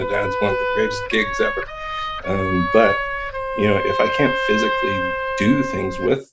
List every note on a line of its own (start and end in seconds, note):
0.00 1.09 B4
1.09 1.65 C#5
1.67 2.22 D#5
2.23 3.32 C#5
3.32 6.10 C5